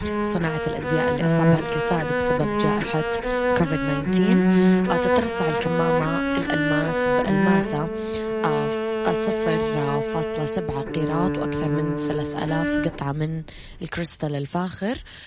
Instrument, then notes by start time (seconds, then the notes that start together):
cello
0.01 G#3
0.42 A#3
0.82 B3
1.20 E3
1.59 A#3
2.00 B3
2.40 G#3
2.83 A#3
3.23 B3
3.64 C#4
4.05 F#3
4.85 B3
5.23 A#3
5.63 B3
6.04 C#4
6.45 D4
6.85 B3
7.25 G3
7.64 A3
10.87 D3
12.48 D4